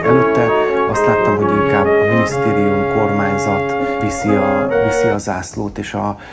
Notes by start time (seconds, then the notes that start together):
0.00 A3 C#4 E4 C#5
0.45 D#4 F#4
0.69 C#4
0.92 G#3 D#4 G#4 C5
1.19 F#3
1.38 F3 C#4 C#5
1.62 C#3
1.84 G#3 D#5
2.07 C4
2.29 C#3 C#4 F5
3.79 C#4
4.25 C4 G#4 C#5
4.69 A#3 A#4 F#5